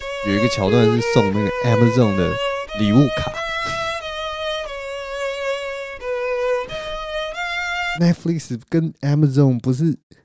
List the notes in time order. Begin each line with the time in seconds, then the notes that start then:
0.00 C#5
0.65 G#4
0.98 A#4
1.33 B4
2.00 C#5
2.68 D#5
3.34 E5
4.00 D#5
4.65 C#5
6.00 B4
6.68 D#5
7.34 F5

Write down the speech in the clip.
有一个桥段是送那个 Amazon 的 礼物卡。Netflix 跟 Amazon 不是